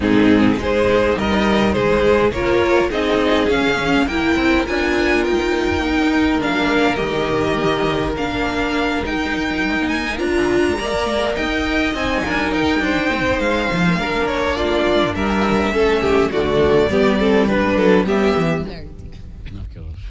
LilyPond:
<<
  \new Staff \with { instrumentName = "violin" } { \time 4/4 \tempo 4 = 103 gis'4 c''4 dis''4 c''4 | cis''4 dis''4 f''4 g''4 | gis''4 g''2 f''4 | dis''2 f''4. g''8~ |
g''4 gis''8 ais''2 g''8~ | g''8 gis''4 g''4. f''4~ | f''8 cis''8 d''4 e''2 | d''2 b'4 e''4 | }
  \new Staff \with { instrumentName = "violin" } { \time 4/4 dis'4 gis'4 ais'4 gis'4 | ais'4 gis'2 ais'4~ | ais'1~ | ais'1~ |
ais'2~ ais'8 d''4 dis''8~ | dis''4 ais'4 c''2 | ais'4 f'4 ais'4 a'8 g'8 | fis'4 g'8 a'8 b'8 a'8 g'4 | }
  \new Staff \with { instrumentName = "viola" } { \time 4/4 c'4 dis'2. | f'4 dis'4 cis'4 e'4 | f'2 dis'4 d'4 | g'2 d'4. dis'8~ |
dis'4. f'4 ais'4.~ | ais'8 dis'2.~ dis'8 | d'2. cis'4 | a4 b8 c'8 d'4 b4 | }
  \new Staff \with { instrumentName = "cello" } { \time 4/4 gis,4 gis4 g4 gis4 | ais4 c'4 cis'4 ais8 c'8 | d'4 dis'2 ais4 | dis2 ais4. dis'8~ |
dis'4. d'4 ais4 dis'8~ | dis'8 c'8 d'8 dis'8 d'8 c'8 gis8 f8 | ais2 g4 a4 | d4 g4. fis8 g8 e8 | }
>>